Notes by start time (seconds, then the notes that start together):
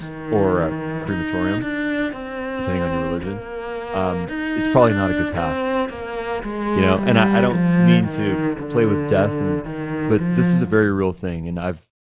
0.00 D#3
1.09 D#4
1.62 D4
2.12 C4
3.22 A#3
4.28 D#4
4.79 D4
5.37 C4
5.89 A#3
6.42 G#3
6.96 G3
7.52 F3
8.03 D#3
8.58 D3
9.64 D#3
10.19 F3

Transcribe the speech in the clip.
or a crematorium depending on your religion um, it's probably not a good path. You know and I, I don't mean to play with death and but this is a very real thing and i've